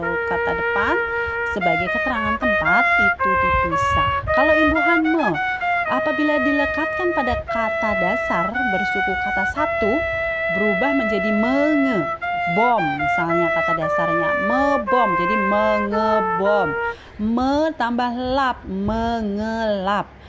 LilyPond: \new Staff \with { instrumentName = "trumpet" } { \time 4/4 \tempo 4 = 113 ais'2. f''8 dis''8 | cis''8 dis''8 f''4 c''4 cis''4 | dis''4 f''8 fis''16 gis''16 fis''8 f''8 dis''4~ | dis''2 e''2 |
fis''2 e''2~ | e''2. f''4 | g''8 f''8 e''4 d''2 | c''2 a'4 ais'4 | }